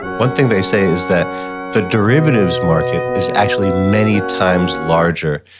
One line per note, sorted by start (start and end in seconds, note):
0.00 2.05 F#3
0.00 2.03 C#4
0.00 2.06 A#4
0.00 2.06 F#5
2.05 3.07 B2
2.05 4.09 B3
2.05 5.11 F#4
2.05 3.60 D#5
3.07 4.08 B3
3.61 4.12 E5
4.09 5.11 A#3
4.09 5.11 C#4
4.09 5.11 F#5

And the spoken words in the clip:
One thing they say is that the derivatives market is actually many times larger